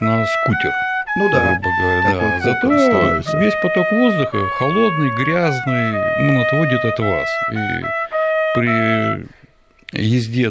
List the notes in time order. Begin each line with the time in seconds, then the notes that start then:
0.00 E5
0.51 F#5
1.06 G#5
1.61 A5
2.18 G#5
2.40 F#5
2.69 E5
3.26 D#5
4.31 C#5
5.41 F#5
5.66 E5
5.92 D#5
7.00 E5
7.54 F#5
7.82 E5
8.11 D#5
8.66 E5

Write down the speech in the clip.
на скутер. Ну да. Грубо говоря, да. Зато весь поток воздуха холодный, грязный, он отводит от вас. И при езде